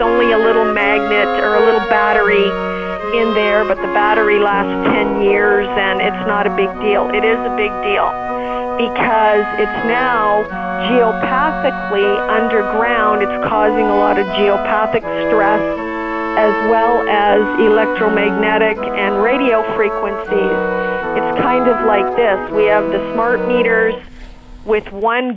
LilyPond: <<
  \new Staff \with { instrumentName = "flute" } { \time 4/4 \tempo 4 = 80 cis''8 dis''8 f''4 fis''8 f''8 dis''4~ | dis''4 cis''4 ais'4 b'4 | cis''4 dis''2.~ | dis''4 cis''2. |
dis''4 d''4 fis''4 e''4 | d''4 cis''2 b'4 | a'4 b'4 cis''4 b'4 | a'8 gis'8 fis'8 gis'8 e'4 b'4 | }
  \new Staff \with { instrumentName = "oboe" } { \time 4/4 gis'4 cis''2. | c''4 gis'4 fis'2~ | fis'1 | gis'2 fis'2~ |
fis'2 b'2 | gis'4 a'2 fis'4~ | fis'4 e'2 fis'4~ | fis'8 e'4 dis'8 b2 | }
  \new Staff \with { instrumentName = "clarinet" } { \time 4/4 f'8 fis'8 gis'4 ais'2 | gis'8 fis'8 f'4 cis'4 b4~ | b8 ais8 b2.~ | b2 ais2 |
b2 d'4 b4 | e'2. d'4 | cis'4 b4 a4 fis4 | b2 gis4 fis4 | }
  \new Staff \with { instrumentName = "bassoon" } { \time 4/4 cis4 cis'8 c'8 ais8 gis8 fis4 | gis4 cis4 fis8 e8 dis8 b,8 | fis4 b,2 b4 | gis4 e4 fis2 |
b4 b,4 b4 gis4 | e4 a2 b4 | fis4 gis4 a4 dis4 | e4 b,4 e4 dis4 | }
>>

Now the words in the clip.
only a little magnet or a little battery in there but the battery lasts 10 years and it's not a big deal. It is a big deal because it's now geopathically underground. It's causing a lot of geopathic stress as well as electromagnetic and radio frequencies. It's kind of like this. We have the smart meters with one